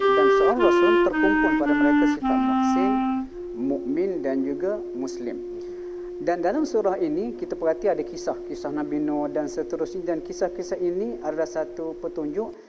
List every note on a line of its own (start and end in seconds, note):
0.00 0.54 G4
0.57 1.10 F4
1.10 1.62 D#4
1.62 2.16 D4
2.21 3.26 C4
3.26 12.54 F4